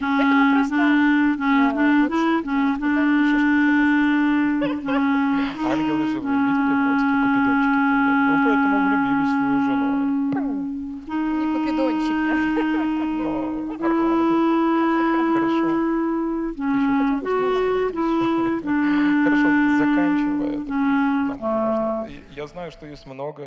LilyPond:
\new Staff \with { instrumentName = "clarinet" } { \time 4/4 \tempo 4 = 87 cis'4 d'4 cis'8 d'8 e'8 cis'8 | d'2. cis'4 | dis'4 cis'2.~ | cis'1 |
dis'1 | e'1 | cis'4 fis'4 e'4 d'4~ | d'2 cis'4 a4 | }